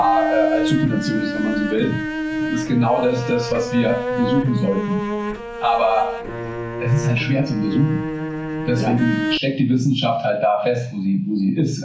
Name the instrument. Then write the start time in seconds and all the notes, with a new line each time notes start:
cello
0.00 D#4
0.88 D4
1.79 D#4
2.66 A#3
3.56 B3
4.46 G#3
5.35 A#3
6.26 A#2
7.19 D#3
8.98 D#4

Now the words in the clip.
äh, als Supination ist, wenn man so will, dann ist genau das, das, was wir untersuchen sollten. Aber es ist halt schwer zu untersuchen. Deswegen ja. steckt die Wissenschaft halt da fest, wo sie, wo sie ist.